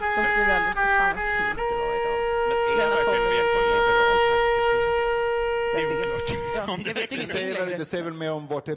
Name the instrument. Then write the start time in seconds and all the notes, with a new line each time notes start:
oboe
0.00 G#4
0.75 G4
1.15 G#4
1.57 A#4